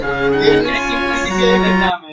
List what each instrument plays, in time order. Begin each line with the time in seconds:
0.00 cello C#3 C#4, viola G#4, oboe F5
0.31 cello D#4, oboe F#5
0.63 cello C#4 F4, viola C#5, oboe G#5
1.27 cello F#3 F#4, oboe A#5
1.60 cello F4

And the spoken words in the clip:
Yan At yung, yes, yung credibility namin.